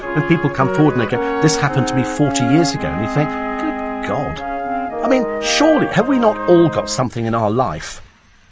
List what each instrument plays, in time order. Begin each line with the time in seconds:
0.00 bassoon C#3, clarinet F4, oboe G#4, flute C#5
0.56 bassoon F#3, clarinet F#4, oboe A#4
0.83 bassoon G#3, oboe B4
1.08 bassoon A#3, clarinet C#4, oboe C#5, flute F#5
1.63 bassoon C4, clarinet D#4, oboe G#4
2.18 bassoon C#4, clarinet C#4, flute F5
2.73 bassoon G#3, clarinet C4, flute D#5
4.33 bassoon C#3, clarinet C#4, flute F5
4.63 clarinet C4
4.88 bassoon D#3, clarinet A#3, flute D#5
5.17 clarinet G#3
5.40 clarinet A#3, oboe G4
5.70 flute C#5
5.96 bassoon G#2, clarinet G#3, oboe D#4, flute C5